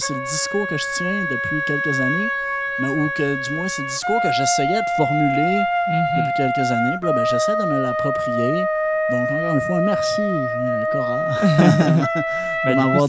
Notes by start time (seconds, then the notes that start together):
0.00 C#5
4.02 F5
7.02 D#5
12.00 E5